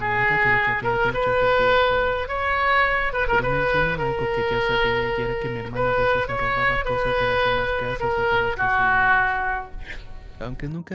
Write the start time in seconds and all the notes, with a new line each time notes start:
0.00 G#4
0.83 A#4
1.13 B4
2.28 C#5
3.12 B4
3.27 A#4
3.42 B4
3.98 A#4
5.75 B4
6.28 C#5
6.85 B4
7.99 A#4
8.56 F#4